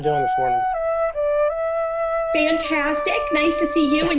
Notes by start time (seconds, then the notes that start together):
0.00 F#5
0.73 E5
1.14 D5
1.49 E5
2.63 D5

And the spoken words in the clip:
doing this morning? Fantastic. Nice to see you in